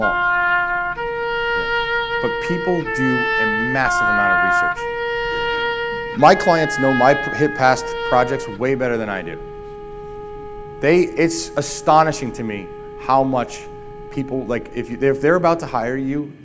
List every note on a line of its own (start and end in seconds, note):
0.00 0.95 F4
0.95 2.84 A#4
2.84 3.79 A4
3.83 4.74 F4
4.74 6.17 A#4
6.19 7.62 G#4
7.64 8.58 A#4
8.58 16.19 G#4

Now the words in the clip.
all. Yeah. But people do a massive amount of research. My clients know my hit past projects way better than I do. They, it's astonishing to me how much people, like, if, you, if they're about to hire you,